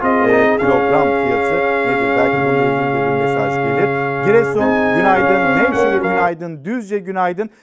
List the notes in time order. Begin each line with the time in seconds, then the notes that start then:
0.00 C4 F4 G#4 D#5
0.31 D#4
0.58 C#4 F5
2.32 C#3
4.58 C4 D#4 G#5
5.13 C#4 F5
5.43 C4
5.71 A#3 C#5 F#5
5.98 F#3 A#4 F5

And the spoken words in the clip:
e, kilogram fiyatı nedir? Belki bununla ilgili de bir mesaj gelir. Giresun günaydın, Nevşehir günaydın, Düzce günaydın.